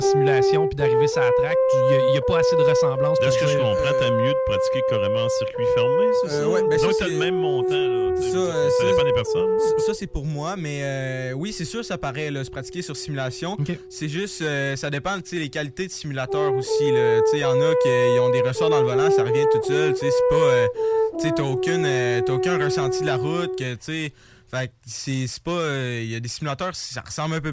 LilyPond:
\new Staff \with { instrumentName = "horn" } { \time 4/4 \tempo 4 = 81 g'4 a'8 b'8 c''4 b'4 | c''2.~ c''8 b'8~ | b'8 a'4 fis'2 b'8~ | b'8 a'4 fis'2~ fis'8~ |
fis'1~ | fis'2 g'8 a'4 b'8~ | b'4 a'8 g'8 a'8 fis'8 b'4 | a'8 e'8 fis'2. | }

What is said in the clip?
simulation puis d'arriver sur la track. Il n'y a, pas assez de ressemblance De pour ce que je comprends, euh, t'as mieux de pratiquer carrément en circuit fermé, c'est Euh, ça? ouais, ben ça, que t'as le même montant, là. Ça, euh, ça ça, dépend des personnes. là. Ça, ça, c'est pour moi, mais euh, oui, c'est sûr, ça paraît, là, se pratiquer sur simulation. Ok. C'est juste, euh, ça dépend, tu sais, les qualités de simulateur aussi, là. Tu sais, il y en a qui ont des ressorts dans le volant, ça revient tout seul, tu sais, c'est pas, euh, tu sais, t'as aucune, euh, t'as aucun ressenti de la route, que, tu sais, fait que c'est c'est pas, euh, il y a des simulateurs, ça ressemble un peu